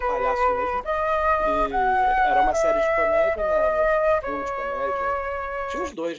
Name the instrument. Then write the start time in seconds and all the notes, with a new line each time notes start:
flute
0.00 B4
0.84 D#5
1.70 F#5
2.52 E5
3.36 D#5
4.21 C#5